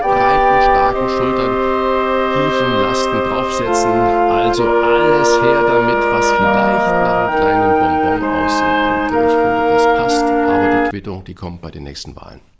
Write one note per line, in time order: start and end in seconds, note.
0.00 0.93 B3
0.00 3.63 G4
0.00 0.91 D5
0.00 0.91 G5
0.91 3.64 C4
0.91 4.57 C5
0.91 3.64 D#5
3.63 4.55 A3
3.63 6.36 F4
3.63 4.56 F5
4.55 5.91 A#3
4.55 8.20 A#4
4.55 6.39 D5
5.91 6.37 G#3
6.37 6.82 G3
6.37 7.29 A#3
6.37 7.27 D#5
6.84 7.27 F3
7.27 8.18 D#3
7.27 10.01 D#4
7.27 8.18 G5
8.20 9.09 G#3
8.20 9.11 C5
8.20 9.12 G#5
9.09 10.91 A#3
9.09 10.47 A#4
9.09 10.91 F5
10.05 10.91 D4
10.48 10.91 G#4